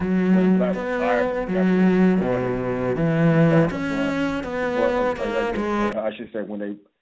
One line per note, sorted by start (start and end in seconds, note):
0.00 0.73 F#3
0.73 1.47 B3
1.47 2.21 F#3
2.21 2.95 B2
2.95 3.69 E3
3.70 4.43 C#4
4.43 5.16 B3
5.16 5.53 A#3
5.56 5.93 G#3